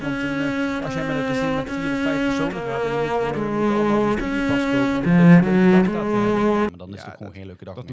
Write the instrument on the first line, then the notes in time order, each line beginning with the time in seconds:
cello
0.00 C#4
0.83 C4
1.67 C#4
2.51 A#3
3.34 G#3
4.19 C#4
5.05 F3
5.43 F#3
5.86 G#3